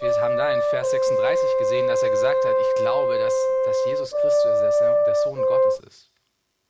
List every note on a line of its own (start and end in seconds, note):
0.00 0.81 D5
0.81 4.10 C5
4.11 5.35 D5
5.35 5.76 C5